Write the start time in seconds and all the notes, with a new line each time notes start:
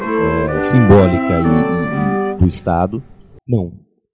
0.00 A3 E4 A4 C5
0.46 B3 D4 G4 D5
0.72 F4
0.93 C4 E4 E5
1.41 F#3 A4 D5
1.90 G3 B3 G4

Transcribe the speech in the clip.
é, simbólica e, e, e, do Estado, não.